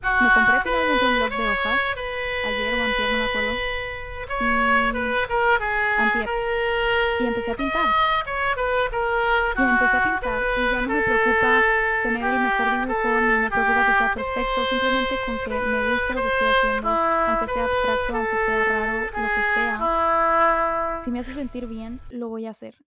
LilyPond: \new Staff \with { instrumentName = "oboe" } { \time 4/4 \tempo 4 = 91 fis'4 b'4 cis''4 b'4~ | b'2~ b'8 cis''4 b'8 | ais'8 gis'4 ais'2 dis''8~ | dis''8 cis''8 b'8 ais'4 fis'4 b'8~ |
b'8 a'2 g'4 a'8~ | a'8 g'4 c''2 b'8~ | b'8 c''4 e'4 b'4 a'8~ | a'4 gis'4 e'2 | }